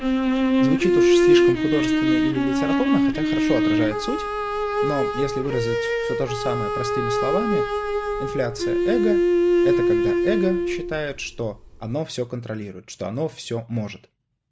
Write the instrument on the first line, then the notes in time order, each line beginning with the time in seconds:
viola
0.00 C4
0.80 F4
1.55 D#4
2.34 C#4
3.14 D#4
3.90 G#4
5.49 A#4
6.26 G#4
8.59 F4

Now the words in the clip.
Звучит уж слишком художественно или литературно, хотя хорошо отражает суть, но если выразить все то же самое простыми словами, инфляция эго– это когда эго считает, что оно все контролирует, что оно все может.